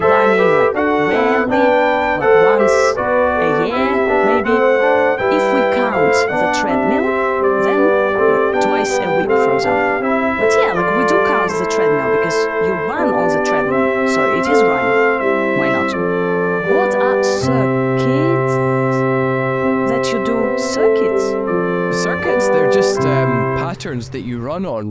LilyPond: <<
  \new Staff \with { instrumentName = "trumpet" } { \time 4/4 \tempo 4 = 81 e''4 fis''4 g''4 fis''8 e''8 | d''4 e''4 fis''4 g''4 | f''8 fis''8 e''4 d''4. g''8~ | g''8 f''4 e''4 d''4 c''8~ |
c''4. d''4 e''4 f''8~ | f''8 e''4 d''2 e''8~ | e''1~ | e''4 d''2 c''4 | }
  \new Staff \with { instrumentName = "horn" } { \time 4/4 c''8 b'8 a'4 b'4 c''4 | b'8 a'8 g'4 c''4 b'4 | c''8 d''8 g'2.~ | g'2 c''8 a'4.~ |
a'4. g'2 a'8~ | a'8 e'4 a'4 g'4.~ | g'1 | a'2 g'2 | }
  \new Staff \with { instrumentName = "trombone" } { \time 4/4 a'8 g'8 fis'8 e'8 d'4 a'8 g'8 | fis'4 e'8 d'8 c'8 d'8 e'4~ | e'8 d'4 c'4 b8 c'8 d'8 | b8 c'8 d'8 e'4 f'4 e'8~ |
e'4. d'4 c'4.~ | c'2~ c'8 b4 c'8~ | c'1~ | c'2 b4 e'4 | }
  \new Staff \with { instrumentName = "tuba" } { \time 4/4 a4 d'8 c'8 b4 a4 | b4 c'8 b8 a4 g4 | a8 b8 c'4 g4 a8 b8 | g8 a8 b8 c'8 a8 f8 g8 a8~ |
a4. b4 c'4 a8~ | a8 g4 f4 g4 c8~ | c2~ c8 c'4 b8 | a8 g8 f4 g4 c4 | }
>>